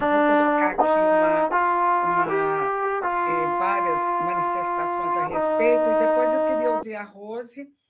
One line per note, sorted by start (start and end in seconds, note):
0.00 0.72 D4
0.79 1.51 D#4
1.51 2.27 F4
2.28 3.02 G4
3.02 5.30 F4
5.33 6.83 D#4